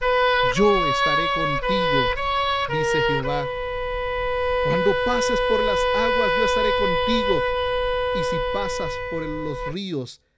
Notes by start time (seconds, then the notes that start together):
0.01 B4
0.55 C#5
1.61 B4
2.16 C#5
2.68 A#4
3.23 B4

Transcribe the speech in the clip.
yo estaré contigo, dice Jehová. Cuando pases por las aguas, yo estaré contigo, y si pasas por los ríos,